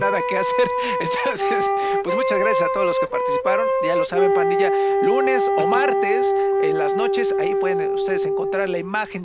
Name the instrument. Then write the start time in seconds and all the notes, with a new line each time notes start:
saxophone
0.00 B4
1.35 G4
2.05 C5
3.10 B4
3.42 C5
4.08 G4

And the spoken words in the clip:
nada que hacer. Entonces, pues muchas gracias a todos los que participaron. Ya lo saben, pandilla. Lunes o martes en las noches, ahí pueden ustedes encontrar la imagen